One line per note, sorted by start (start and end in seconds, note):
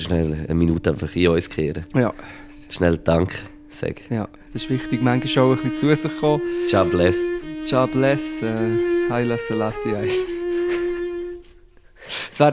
0.00 4.55 D4
4.55 6.26 D#4
6.26 7.41 F4
7.41 8.55 D#4
8.57 9.14 F4
9.14 9.71 A#4
9.72 9.98 G#4
9.98 10.25 F#4
10.25 11.40 F4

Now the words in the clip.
schnell eine Minute einfach in uns kehren. Ja, Schnell Dank sagen. ja, das ist wichtig. Manchmal schon ein bisschen zu sich kommen. Ciao, bless. God bless, äh, Haile Selassie. Das wäre